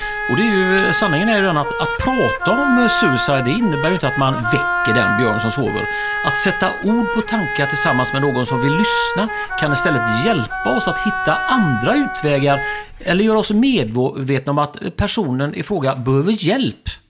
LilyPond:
\new Staff \with { instrumentName = "oboe" } { \time 4/4 \tempo 4 = 149 gis'1 | ais'4 c''4 f'2~ | f'4 ais'4 gis'8 dis'8 f'4~ | f'2 gis'2~ |
gis'4 ais'4 gis'2~ | gis'4 ais'2 gis'8 fis'8 | f'2 fis'2~ | fis'2. gis'4 | }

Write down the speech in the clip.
Och det är ju, eh, sanningen är ju den att, att prata om suicide det innebär ju inte att man väcker den björn som sover. Att sätta ord på tankar tillsammans med någon som vill lyssna kan istället hjälpa oss att hitta andra utvägar eller göra oss medvetna om att personen i fråga behöver hjälp.